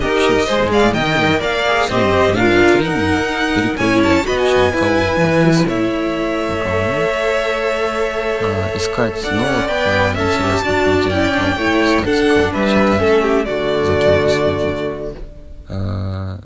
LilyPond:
<<
  \new Staff \with { instrumentName = "violin" } { \time 4/4 \tempo 4 = 127 dis''4. f''8 g''4 f''4 | dis''4 f''4 fis''2 | gis''8 a''8 b''16 gis''2~ gis''8. | e''1~ |
e''2.~ e''8 fis''8~ | fis''8 g''4 a''2 g''8~ | g''4. fis''4 e''4.~ | e''8 d''2.~ d''8 | }
  \new Staff \with { instrumentName = "violin" } { \time 4/4 ais'4 c''8 d''8 dis''4 d''4 | c''4 ais'2. | cis''4 dis''4 b'2 | cis''1~ |
cis''2.~ cis''8 d''8~ | d''4. e''4 d''4.~ | d''8 cis''4 a'4 b'4 a'8 | g'8 fis'2.~ fis'8 | }
  \new Staff \with { instrumentName = "viola" } { \time 4/4 g'4 gis'4 ais'4. gis'8 | g'4 f'4 dis'2 | e'4 fis'4 e'2~ | e'2 a'2~ |
a'1~ | a'8 b'4 a'8 g'8 fis'4 e'8 | d'8 e'4 d'2 cis'8~ | cis'8 a2.~ a8 | }
  \new Staff \with { instrumentName = "cello" } { \time 4/4 dis'4 gis4 dis4 ais4 | c'4 d'4 dis'2 | cis'4 b4 e'4 e4 | a1~ |
a2.~ a8 d'8 | cis'8 b4 cis'4 d'4 cis'8~ | cis'8 a4 d'4 g4 a8~ | a8 d2.~ d8 | }
>>